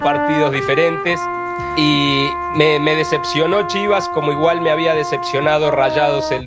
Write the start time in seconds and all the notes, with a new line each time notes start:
0.00 D4
0.53 G4
1.07 F4
5.61 D#4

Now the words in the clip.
partidos diferentes y me, me, decepcionó Chivas como igual me había decepcionado Rayados el